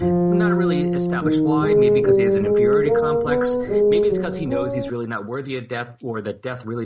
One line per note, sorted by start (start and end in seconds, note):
0.00 1.20 F3
1.20 1.61 D#3
1.61 2.02 G#3
2.03 2.43 G3
2.43 2.83 G#3
2.85 3.25 A#3
3.25 3.66 B3
3.69 4.08 G#3
4.08 4.49 F#3
4.49 4.90 C#4